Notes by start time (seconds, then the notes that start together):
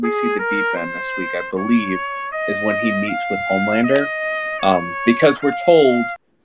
0.02 G#4
0.38 A#4
0.76 C5
1.56 C#5
2.31 D#5
3.07 F5
3.83 D#5
4.59 C#5
5.41 F5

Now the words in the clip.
we see the deep end this week, I believe, is when he meets with Homelander, um, because we're told